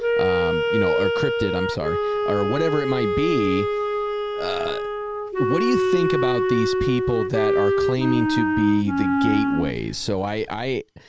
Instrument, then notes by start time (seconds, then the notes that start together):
clarinet
0.00 A#4
1.80 G#4
5.32 F#4
7.31 G4
7.97 D#4
8.84 C#4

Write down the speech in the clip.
um, you know, or cryptid, I'm sorry, or whatever it might be. Uh, what do you think about these people that are claiming to be the gateways? So I I